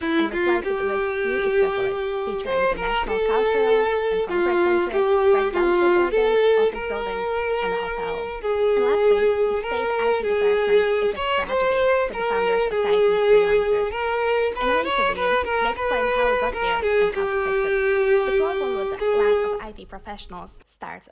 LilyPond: \new Staff \with { instrumentName = "violin" } { \time 4/4 \tempo 4 = 98 e'8 f'8 g'2. | c''8 ais'8 a'2 f'4 | g'4 f'4 a'4 ais'4~ | ais'4.~ ais'16 gis'2 ais'16~ |
ais'8. gis'4. cis''8 c''4 ais'16~ | ais'8. gis'2 ais'4 b'16~ | b'16 cis''8 b'8 ais'8 b'4~ b'16 ais'8 gis'8 | g'2. gis'4 | }